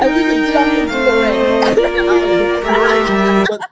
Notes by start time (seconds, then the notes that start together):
0.00 D#4 A#4 G5
0.44 D4
0.86 A3 C4 C5 F5
1.32 D#5
1.75 A#3 F4 A#4 D5
2.61 A3 G4 E5
3.07 G3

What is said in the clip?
and we would jump into the ring. that would be crazy. but